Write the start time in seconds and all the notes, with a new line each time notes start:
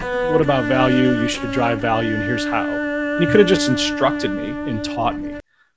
0.00 B3
0.43 D4
1.35 C#4
1.80 D4